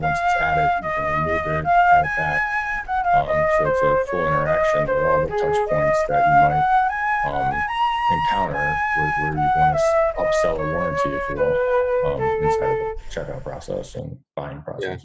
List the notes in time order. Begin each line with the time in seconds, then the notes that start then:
0.01 F5
0.81 D#5
1.63 F5
2.02 G#5
2.86 F#5
3.03 F5
3.25 D#5
3.64 C5
4.06 C#5
4.45 D#5
4.86 C5
5.29 G#4
5.66 D#5
6.09 F5
6.48 F#5
6.89 G#5
7.31 F#5
7.51 G#5
7.67 A#5
8.52 G#5
9.34 F#5
9.72 E5
10.14 D#5
10.57 C#5
11.36 B4
12.18 A4